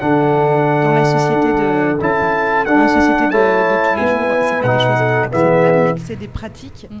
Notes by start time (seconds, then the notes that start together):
0.00 D3 D4 A4 F#5
1.32 D4
2.00 C#4 E4 A5
2.65 D4 F#5
3.30 A3 E4 C#5 A5
3.96 B3 B4 G#5
4.62 B2 D#4 F#5
4.97 A4
5.30 E3 B3 G#4 E5